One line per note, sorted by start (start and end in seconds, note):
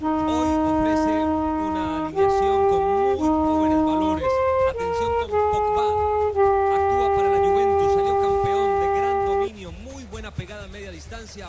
0.00 2.11 D#4
2.12 3.16 G4
3.16 4.20 D#4
4.20 4.72 C5
4.73 5.25 A#4
5.28 6.32 G#4
6.32 9.47 G4